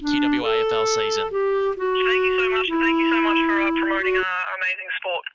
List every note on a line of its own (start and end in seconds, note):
0.00 0.42 D4
0.42 1.30 A4
1.30 1.75 G4
1.76 2.66 F#4
2.67 3.99 E4
3.99 4.21 F#4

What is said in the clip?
QWAFL season. Thank you so much, and thank you so much for uh, promoting our amazing sport.